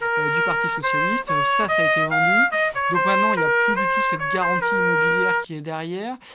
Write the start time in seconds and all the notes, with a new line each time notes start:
0.01 A#4
0.82 C5
1.27 C#5
1.68 D#5
2.10 F5
2.51 D#5
2.74 C#5
2.94 C5
3.36 A#4
3.76 C5
4.19 C#5
4.41 C5
4.61 A#4